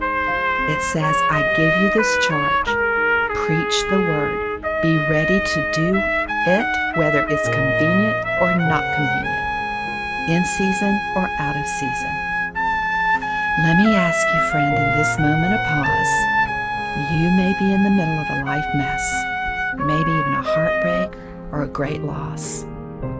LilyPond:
\new Staff \with { instrumentName = "trumpet" } { \time 4/4 \tempo 4 = 91 c''4. cis''8 dis''4 b'8 cis''8 | ais'4 gis'2 dis''4~ | dis''4 e''8 gis''8 fis''8 e''8 dis''4~ | dis''8 e''8 fis''4 gis''2~ |
gis''2. a''4 | gis''4 e''4 f''4 fis''4 | a''4 gis''2. | fis''2 cis''4 dis''4 | }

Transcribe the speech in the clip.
It says, I give you this charge preach the word, be ready to do it, whether it's convenient or not convenient, in season or out of season. Let me ask you, friend, in this moment of pause, you may be in the middle of a life mess, maybe even a heartbreak or a great loss.